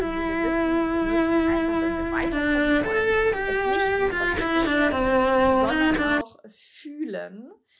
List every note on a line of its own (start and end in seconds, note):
0.00 2.32 E4
2.32 2.84 D4
2.84 3.33 A4
3.33 4.10 G4
4.11 4.37 F4
4.40 4.66 E4
4.66 4.91 D4
4.91 5.68 C4
5.68 5.94 D#4
5.97 6.21 D4